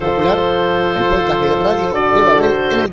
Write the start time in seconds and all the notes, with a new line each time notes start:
0.00 F3 F4 A4 C5
1.91 D3 F#4 D5
2.42 C5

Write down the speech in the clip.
Popular, el podcast de Radio de Babel en el